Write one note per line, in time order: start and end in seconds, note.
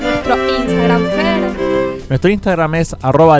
0.00 0.21 B3
0.00 0.22 D4
0.00 0.22 D5
0.00 0.22 F5
0.21 0.65 C4
0.21 1.10 C4
0.21 0.65 G4
0.21 0.67 E5
0.65 1.09 F3
0.65 1.09 A4
0.65 1.54 D5
1.10 1.54 G3
1.10 1.56 B3
1.10 1.32 G4
1.33 1.54 F4
1.56 2.01 C3
1.56 2.00 G3
1.56 2.00 E4
1.56 2.00 C5